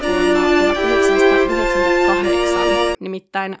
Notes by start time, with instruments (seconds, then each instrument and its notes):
0.00 cello D4, viola F4, violin D5 A#5
0.34 violin A5
0.74 cello E4, viola G4, violin G5
1.13 violin C5
1.47 cello F4, viola F4, violin A5
2.23 cello A#3, violin D5 A#5